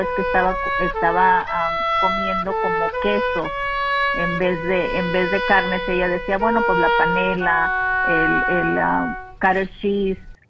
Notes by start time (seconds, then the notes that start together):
0.00 B4
0.48 C#5
0.94 A4
1.46 E5
2.48 A4
2.92 B4
3.43 C#5
4.42 B4
6.39 A#4
7.39 F#4